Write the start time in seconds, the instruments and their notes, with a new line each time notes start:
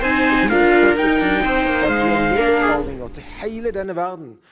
0.00 cello C4, viola D#4 C5, trumpet G#5
0.48 cello D4, viola F4 A#4, trumpet F5
0.96 cello D#4, viola D#4, trumpet G5
1.20 cello D4
1.43 cello C4, viola C5
1.66 cello A#3
1.87 cello G#3, trumpet F5
2.36 cello A#3, viola D4 A#4
2.60 viola G#4